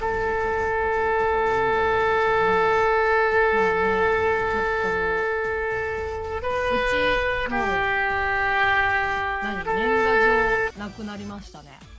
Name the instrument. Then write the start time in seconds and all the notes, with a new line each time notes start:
oboe
0.00 A4
6.42 B4
7.50 G4
9.65 A4